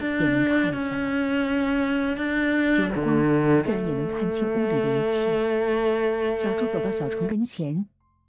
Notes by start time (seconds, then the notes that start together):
0.00 D4
0.73 C#4
2.17 D4
2.95 D3
3.65 A3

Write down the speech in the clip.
也能看见了。有了光，自然也能看清屋里的一切。小猪走到小床跟前，